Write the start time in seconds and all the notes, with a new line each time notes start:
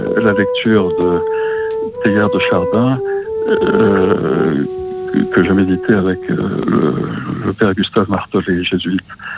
0.00 B4
0.63 A4
1.93 B4
2.94 G4
3.23 A4
4.23 G4
4.53 F#4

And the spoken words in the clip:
la lecture de Théard de Chardin, euh, que, que j'ai médité avec euh, le, le, père Gustave Martelet, jésuite,